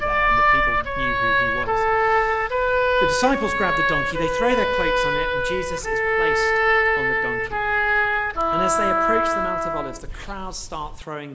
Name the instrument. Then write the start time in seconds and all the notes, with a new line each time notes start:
oboe
0.00 D5
0.85 C#5
1.66 A4
2.50 B4
3.32 C#5
4.14 B4
5.83 A4
7.50 G#4
8.35 E4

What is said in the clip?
there and the people knew who he was. The disciples grab the donkey, they throw their cloaks on it, and Jesus is placed on the donkey. And as they approach the Mount of Olives, the crowds start throwing